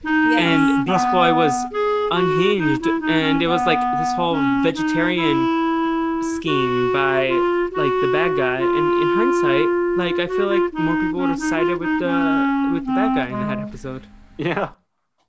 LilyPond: \new Staff \with { instrumentName = "clarinet" } { \time 4/4 \tempo 4 = 140 dis'4 cis'4 b2 | gis'4 fis'4 dis'8 e'8 dis'8 cis'8 | b2 cis'4 dis'4 | e'2. fis'4~ |
fis'4 f'4 fis'2 | f'1 | fis'8 f'8 dis'4 cis'8 dis'8 f'8 dis'8 | cis'2 c'4 gis4 | }